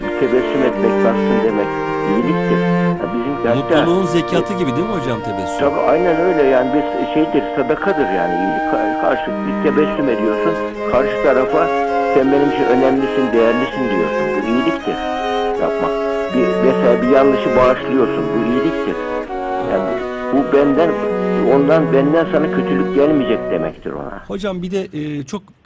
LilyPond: <<
  \new Staff \with { instrumentName = "flute" } { \time 4/4 \tempo 4 = 81 ais'2 c''2 | d''2. f''4~ | f''2~ f''8 g''4.~ | g''8 dis''4 c''4 dis''4 f''8~ |
f''8 fis''4 gis''2~ gis''8 | fis''4 e''4 dis''2 | cis''2 fis''8 e''8 dis''4~ | dis''4 cis''2 dis''4 | }
  \new Staff \with { instrumentName = "violin" } { \time 4/4 f'4 g'8 a'8 ais'4 a'4 | ais'1~ | ais'1~ | ais'4. gis'4 c''4 cis''8 |
c''8 ais'4 gis'8 cis''8 c''4 cis''8 | dis''4 cis''2 c''4 | gis'2 fis'2 | gis'2 fis'2 | }
  \new Staff \with { instrumentName = "horn" } { \time 4/4 d'2 g'4 f'4~ | f'2. d'4~ | d'2~ d'8 dis'4.~ | dis'2~ dis'8 gis'4.~ |
gis'8 fis'8 f'8 dis'4 gis'8 fis'8 e'8 | dis'8 gis'4. a'4 gis'8 fis'8 | e'4. dis'8 cis'4 b4~ | b2 ais4 fis4 | }
  \new Staff \with { instrumentName = "cello" } { \time 4/4 ais8 a8 g4 dis4 f4 | ais,2. ais4~ | ais2~ ais8 dis'4.~ | dis'8 g4 gis2 cis'8~ |
cis'8 dis'8 cis'8 c'8 ais8 gis4 cis'8 | c'4 cis'4 fis4 gis4 | cis4 cis'8 b8 ais4 b8 ais8 | gis8 fis8 e4 fis4 b,4 | }
>>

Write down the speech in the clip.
tebessüm etmek, nasılsın demek iyiliktir. Ya bizim hatta- Mutluluğun zekatı gibi değil mi hocam tebessüm? Tabii aynen öyle yani bir şeydir sadakadır yani iyilik. Ka- Karşılıklı bir tebessüm ediyorsun. Karşı tarafa sen benim için önemlisin, değerlisin diyorsun. Bu iyiliktir yapmak. Bir mesela bir yanlışı bağışlıyorsun. Bu iyiliktir. Yani bu, bu benden ondan benden sana kötülük gelmeyecek demektir ona. Hocam bir de e, çok